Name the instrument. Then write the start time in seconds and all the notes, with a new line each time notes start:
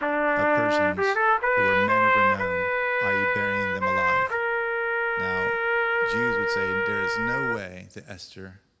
trumpet
0.01 D4
0.97 G4
1.15 A4
1.42 B4
1.88 C5
2.38 B4
3.80 C5
4.30 A#4